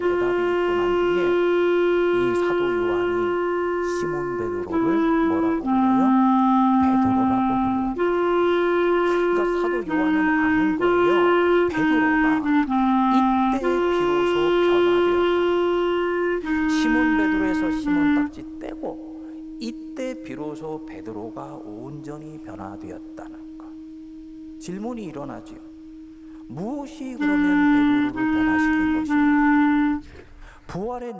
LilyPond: \new Staff \with { instrumentName = "clarinet" } { \time 4/4 \tempo 4 = 64 f'1~ | f'4 e'4 c'2~ | c'8 f'2 dis'4 f'8~ | f'8 dis'8. d'16 c'4 f'4.~ |
f'4. dis'4. d'8 dis'8~ | dis'1~ | dis'1~ | dis'4 d'4 dis'4 d'4 | }